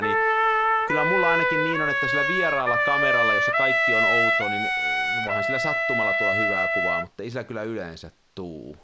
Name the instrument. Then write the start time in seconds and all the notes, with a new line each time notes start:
trumpet
0.01 A4
0.88 B4
1.73 C#5
2.65 D5
3.53 E5
4.40 F#5
5.28 E5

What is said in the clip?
niin kyllä mulla ainakin niin on, että sillä vieraalla kameralla, jossa kaikki on outo, niin eh, voihan sillä sattumalla tulla hyvää kuvaa, mutta ei sillä kyllä yleensä tuu.